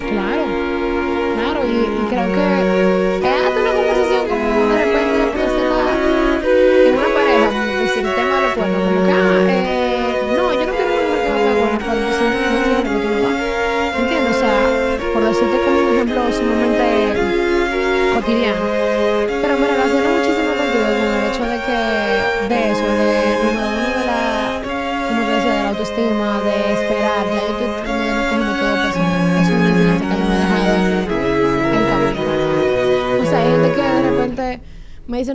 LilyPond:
<<
  \new Staff \with { instrumentName = "violin" } { \time 4/4 \tempo 4 = 56 ais'2 cis''4 dis''4 | e''4 dis''4 b'8 cis''8 fis''8 e''8 | cis''4 dis''4 f''4 fis''4 | f''2 cis''4 dis''4 |
f''4 dis''4 f''2 | g''4 gis''2 f''4 | dis''2 f''8 fis''8 gis''4 | fis''4 e''4 dis''4 cis''4 | }
  \new Staff \with { instrumentName = "violin" } { \time 4/4 f'2 ais'4 b'8 ais'8 | gis'4 fis'4 b'4. cis''8 | ais'4 b'2 ais'4 | gis'8 ais'8 c''4 ais'4 gis'4~ |
gis'8 ais'8 c''4 cis''2~ | cis''4 c''4 dis''4 cis''4 | c''2 cis''4. gis'8 | ais'4 gis'8 ais'8 b'4. ais'16 gis'16 | }
  \new Staff \with { instrumentName = "viola" } { \time 4/4 cis'2 fis'2 | b8 cis'8 dis'8 e'8 fis'8 gis'8 fis'4~ | fis'2 gis'4 cis'4~ | cis'4 c'4 f'4 dis'4 |
f'8 fis'8 gis'2. | ais'4 dis'4 gis'2~ | gis'2. cis'4~ | cis'8 dis'8 e'4 fis'4 gis'8 e'8 | }
  \new Staff \with { instrumentName = "cello" } { \time 4/4 ais4. gis8 fis4 b4 | gis8 ais8 b8 cis'8 dis'8 e'8 fis'4 | fis4 b4 ais8 gis8 ais8 c'8 | cis'4 a4 ais4 c'4 |
cis'4 gis4 cis'4 c'4 | ais4 gis4 c'4 cis'4 | gis2 cis'4 f4 | fis4 cis4 dis8 b,8 e8 cis8 | }
>>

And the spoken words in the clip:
Claro, claro, y, y creo que es hasta una conversación como de repente, por decir hasta en una pareja, decir el tema de los cuernos, como que, ah, eh, no, yo no quiero una mujer que me pegue cuernos, pero entonces no exija lo que tú no das. ¿Entiendes? O sea, por decirte como un ejemplo sumamente cotidiano. Pero me relaciono muchísimo contigo con el hecho de que, de eso, de número uno, de la, como te decía, de la autoestima, de esperar. Ya yo estoy tratando de no cogerme todo personal. Eso es una enseñanza que a mí me ha es dejado. difícil, es muy difícil. A mí el camino. pasa mucho eso. O sea, hay gente que de repente me dice,